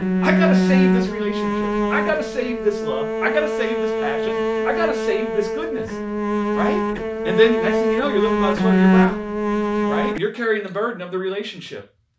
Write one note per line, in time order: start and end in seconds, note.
0.00 1.06 F#3
1.06 2.13 G#3
2.13 5.88 A3
5.89 6.96 G#3
6.97 8.03 A3
8.03 8.56 G#3
8.59 9.08 F#3
9.08 10.15 G#3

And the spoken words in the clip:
I gotta save this relationship. I gotta save this love. I gotta save this passion. I gotta save this goodness. Right? And then next thing you know, you're living by the sweat of your brow. Right? And you're carrying the burden of the relationship.